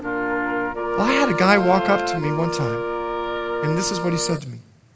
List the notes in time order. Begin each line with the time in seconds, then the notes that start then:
0.00 A#2 D4 F4 A#4
0.73 A#3 F4 A#4 D5
1.46 A3 C5 F5
2.19 A#3 A#4 D5